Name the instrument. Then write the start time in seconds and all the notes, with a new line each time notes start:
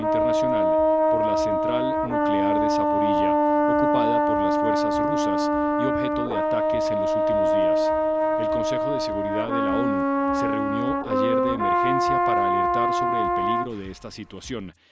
trombone
0.00 D#4
2.09 D4
6.32 D#4
9.47 C#4
11.06 C4
11.58 F4